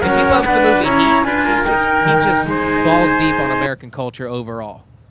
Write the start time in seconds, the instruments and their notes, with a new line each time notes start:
0.00 double bass F#3, cello C#4, trumpet A#4, flute F#5
0.40 double bass B3, cello D4, trumpet B4
0.83 double bass C#4, cello E4, trumpet C#5, flute A#5
1.22 double bass D4, cello F4, trumpet B4, flute G#5
1.45 trumpet A#4
1.64 double bass D#4, cello D#4, flute G5
2.05 double bass D#3
2.46 double bass G#3, trumpet C5, flute G#5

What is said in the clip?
If he loves the movie Heat, he's just he's just balls deep on American culture overall.